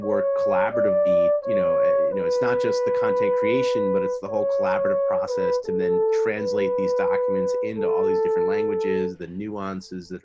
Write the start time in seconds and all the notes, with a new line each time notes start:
0.00 C#5
0.71 D5
1.42 C#5
2.11 B4
4.25 C#5
5.27 B4
5.64 A4
6.35 B4
7.75 A4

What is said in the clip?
work collaboratively you know uh, you know it's not just the content creation but it's the whole collaborative process to then translate these documents into all these different languages the nuances that